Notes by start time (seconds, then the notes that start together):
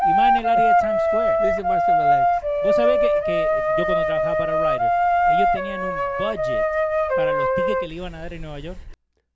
0.00 G5
0.43 F5
0.81 E5
1.62 F5
2.42 D5
3.20 D#5
4.77 F5
5.56 C#5
6.35 D#5
7.09 C5